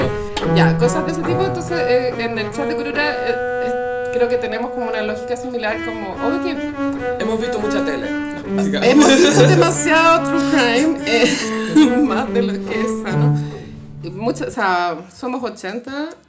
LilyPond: \new Staff \with { instrumentName = "double bass" } { \time 4/4 \tempo 4 = 142 gis4 e4 fis4 b,4 | b4 ais8 gis8 ais4 b4~ | b1~ | b4. e'4 cis'4 d'8 |
cis'8 b8 a8 b8 cis'4 d'4 | g4 a4 d4 d'4 | cis'2 d'4 a4 | b8 a8 g4 a4 d4 | }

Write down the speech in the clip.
Claro. Ya, cosas de ese tipo. Entonces eh, en el chat de Kurura eh, creo que tenemos como una lógica similar, como, obvio que Hemos visto mucha tele. Hemos visto demasiado true crime, eh, más de lo que es sano. Mucho- o sea, somos 80.